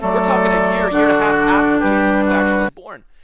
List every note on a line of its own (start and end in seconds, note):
0.00 0.91 F#3
0.00 0.90 A3
0.00 0.90 A4
0.00 1.80 D5
0.90 1.80 D3
0.90 2.69 D4
0.90 1.79 F#4
1.79 2.69 G3
1.79 2.24 G4
1.79 2.69 B4
2.25 2.69 F#4